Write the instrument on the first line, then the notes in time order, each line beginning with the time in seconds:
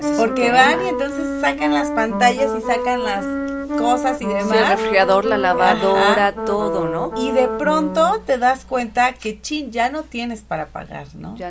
bassoon
0.00 D4
0.26 C4
0.52 B3
1.04 C#4
1.56 D4
2.09 G3
2.35 A3
2.61 B3
3.15 C#4
3.67 D4
4.20 G3
4.71 A3
4.98 B3
5.22 C4
5.50 B3
5.77 A3
6.03 G#3
6.35 A3
6.56 E3
7.10 A3
7.62 F#3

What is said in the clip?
ese es porque van y entonces sacan las pantallas y sacan las cosas y Sí, el demás refrigerador, la lavadora, Ajá. todo, ¿no? y de pronto te das cuenta que chin ya no tienes para pagar no Ya